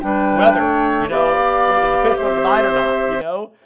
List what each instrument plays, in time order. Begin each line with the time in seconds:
0.00 bassoon G3, clarinet D4, oboe B4, flute G5
0.56 bassoon A3, oboe C#5
1.09 bassoon B3, clarinet G4, oboe D5, flute F5
2.15 bassoon C4, oboe C5, flute E5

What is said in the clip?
Weather, you know, whether the fish wanted to bite or not, you know,